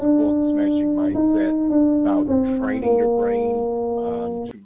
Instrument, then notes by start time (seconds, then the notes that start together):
tuba
0.00 D4
1.14 D#4
1.69 D4
2.27 C4
2.82 A#3